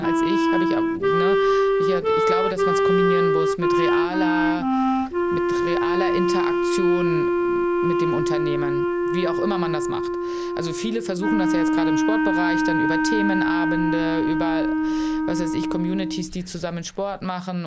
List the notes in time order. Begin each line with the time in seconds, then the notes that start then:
0.01 E4
1.00 G4
2.02 A4
2.55 G4
3.58 F4
4.08 D#4
4.57 C4
5.11 F4
11.18 D#4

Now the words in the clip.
als ich, habe ich, ne, ich, ich glaube, dass man es kombinieren muss mit realer mit realer Interaktion mit dem Unternehmen, wie auch immer man das macht. Also viele versuchen das ja jetzt gerade im Sportbereich dann über Themenabende, über was weiß ich, Communities, die zusammen Sport machen